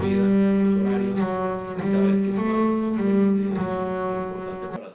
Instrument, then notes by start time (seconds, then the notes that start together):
double bass
0.00 G3
1.20 F#3
1.81 G3
2.37 A3
2.97 G3
3.57 F#3